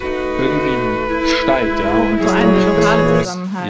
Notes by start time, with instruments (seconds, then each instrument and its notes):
0.00 cello A3, viola D#4, violin F#4 B4
1.08 viola E4, violin E4
1.62 cello G#3
2.17 cello F#3, violin G#4 C#5
2.73 cello E3